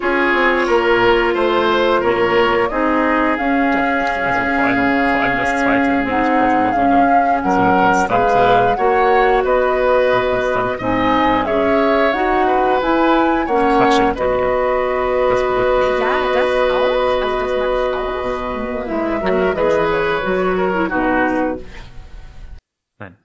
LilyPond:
<<
  \new Staff \with { instrumentName = "flute" } { \time 4/4 \tempo 4 = 89 cis''2 c''4 cis''4 | dis''4 f''2.~ | f''4 fis''4 f''4 fis''4 | f''4 fis''4 dis''2 |
gis''4 e''4 fis''4 gis''4 | fis''4 dis''2.~ | dis''1 | e''4 dis''8 cis''4. b'4 | }
  \new Staff \with { instrumentName = "oboe" } { \time 4/4 gis'4 ais'4 c''4 ais'4 | gis'1~ | gis'2. ais'4 | b'4 cis''4 b'2 |
dis''4 cis''4. b'4. | cis''4 b'2.~ | b'1~ | b'8 ais'8 b'4. ais'8 fis'4 | }
  \new Staff \with { instrumentName = "clarinet" } { \time 4/4 f'1 | dis'4 cis'2.~ | cis'4 dis'4 cis'2 | gis'4 fis'2. |
dis'4 gis'4 fis'4 e'4 | cis'4 fis'2.~ | fis'1 | e'8 fis'8 gis'4 fis'8. e'16 dis'4 | }
  \new Staff \with { instrumentName = "bassoon" } { \time 4/4 cis'8 c'8 ais4 a4 ais4 | c'4 cis'2 cis4 | cis'4 c'4 cis'4 fis4 | gis4 ais4 b2 |
c'4 cis'4 dis'4 e'4 | ais4 b2.~ | b2. b,4 | gis8 fis8 e4 fis4 b,4 | }
>>